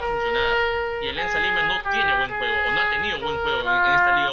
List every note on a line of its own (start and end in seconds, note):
0.00 1.13 A#4
1.16 1.83 G#4
1.83 2.28 G4
2.29 3.19 G#4
3.21 3.64 A#4
3.64 4.31 F4